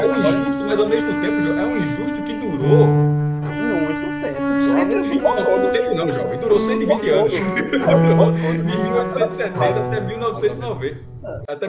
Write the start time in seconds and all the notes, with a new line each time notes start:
0.00 C#4
0.87 D4
2.60 D3
3.49 D4
4.33 C#4
5.19 B3
6.53 A3
6.96 G#3
7.39 F#3
7.85 E3
8.69 F#3
9.56 B2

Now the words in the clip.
é um injusto, mas ao mesmo tempo, é um injusto que durou muito tempo, pô. 120, não, muito tempo não, jovem. Durou 120 anos. Durou de 1870 até 1990. Até